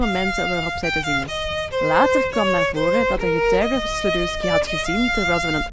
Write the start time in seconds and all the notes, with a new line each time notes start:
0.02 F5
0.82 G5
1.03 F5
1.28 D#5
1.70 C5
2.31 C#5
2.75 C5
3.19 A#4
3.61 D#5
4.42 D5
4.67 D#5
4.85 F5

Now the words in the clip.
momenten waarop zij te zien is. Later kwam naar voren dat een getuige Sledowski had gezien terwijl ze met een